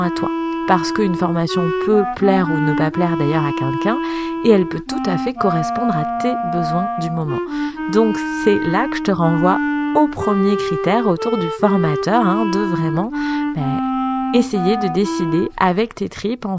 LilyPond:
\new Staff \with { instrumentName = "clarinet" } { \time 4/4 \tempo 4 = 124 e'2. fis'4 | b8 c'8 d'4 e'2~ | e'2 c'4 ais4~ | ais2. f'8 d'8 |
dis'2. d'4~ | d'4 g'2 a'4 | g'4 e'2 d'4 | c'2 b4 e'4 | }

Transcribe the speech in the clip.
à toi parce qu'une formation peut plaire ou ne pas plaire d'ailleurs à quelqu'un, et elle peut tout à fait correspondre à tes besoins du moment. Donc c'est là que je te renvoie au premier critère autour du formateur, hein, de vraiment ben, essayer de décider avec tes tripes en